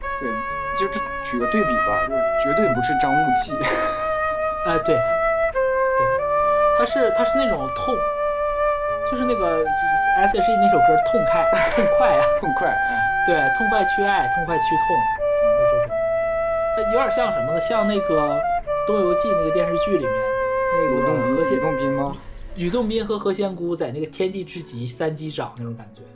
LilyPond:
\new Staff \with { instrumentName = "flute" } { \time 4/4 \tempo 4 = 87 cis''2 dis''4 e''4 | fis''4 dis''2 e''4 | c''4 d''4 e''4 d''4~ | d''2 g''4 f''4 |
e''4 d''4 g''2~ | g''4 a''4 d''4 e''4~ | e''2 d''8 e''16 f''16 d''4~ | d''4 c''2. | }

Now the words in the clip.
对，就这举个对比吧，就是绝对不是张无忌，哎，对，对，他是他是那种痛，就是那个就是 S H E 那首歌《痛快》痛快啊，痛快，哎，对，痛快去爱，痛快去痛，就是这种。它有点像什么呢？像那个《东游记》那个电视剧里面，那鲁洞宾，吕个何仙洞宾吗？吕洞宾和何仙姑在那个天地之极三击掌那种感觉。